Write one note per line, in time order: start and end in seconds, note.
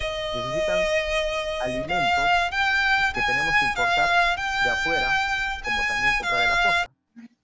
0.00 1.87 D#5
1.89 2.51 F5
2.51 3.13 G5
3.14 3.75 G#5
3.75 4.36 F5
4.36 5.61 G5
5.64 6.22 G#5
6.22 6.85 F5